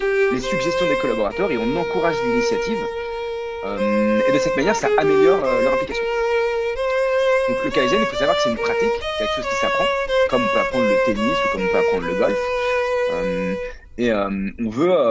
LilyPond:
\new Staff \with { instrumentName = "violin" } { \time 4/4 \tempo 4 = 140 g'4 c''2 ais'4~ | ais'1~ | ais'8. c''2 ais'8 gis'8 g'16~ | g'8. c''4 ais'2 c''16~ |
c''2 cis''4 d''4 | ais'4 dis''4 cis''4. c''8 | cis''4 c''4 cis''4 ais'4 | b'1 | }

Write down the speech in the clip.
les suggestions des collaborateurs et on encourage l'initiative, hem et de cette manière, ça améliore, heu, leur implication. Donc le Kaizen, il faut savoir que c'est une pratique, quelque chose qui s'apprend, comme on peut apprendre le tennis ou comme on peut apprendre le golf. Et on veut,